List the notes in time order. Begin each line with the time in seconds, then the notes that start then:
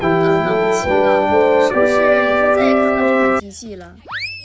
0.00 E3 E4 G4 G5
0.43 F#3 A4
0.82 G3 D4 B4
1.29 A3 C5
1.69 B3 G4 D5
2.56 C4 E5
3.00 C5